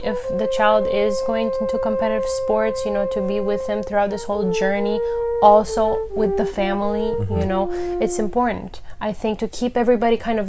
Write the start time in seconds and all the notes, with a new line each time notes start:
0.00 B4
0.22 C5
4.08 A#4
4.31 A4
4.74 A#4
5.65 A4
6.09 G4
6.56 F4
6.81 A#4
7.27 A4
7.45 F4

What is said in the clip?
If the child is going into competitive sports, you know, to be with them throughout this whole journey also with the family you know it's important i think to keep everybody kind of